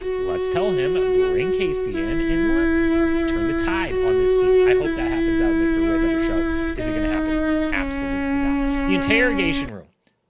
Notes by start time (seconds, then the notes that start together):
0.00 F#4
1.93 E4
3.89 F#4
4.83 E4
6.77 D#4
7.73 C#4